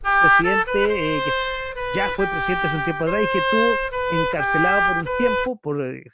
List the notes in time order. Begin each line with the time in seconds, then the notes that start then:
0.03 G4
0.43 A4
0.66 B4
0.88 C5
1.75 B4
2.18 G4
3.06 C5
3.91 B4
4.37 G4
5.05 B4